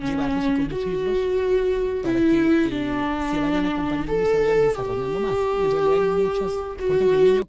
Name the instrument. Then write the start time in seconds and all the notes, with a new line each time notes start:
viola
0.00 C#4
0.71 F#4
2.04 E4
2.71 D4
4.07 A4
4.74 G4
6.79 F#4